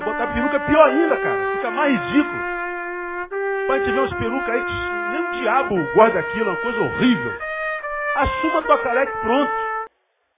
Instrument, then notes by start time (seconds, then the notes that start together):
trumpet
0.00 D4
0.84 G4
1.65 F4
3.31 G4
4.10 F4
5.75 A#4
7.39 D#5
7.82 D5
8.19 C5
8.63 A#4
9.05 A4